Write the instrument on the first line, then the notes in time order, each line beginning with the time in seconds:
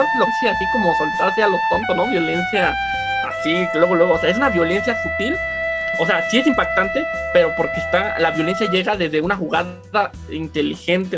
trumpet
0.00 A5
1.82 F#5
2.54 G5
3.29 E5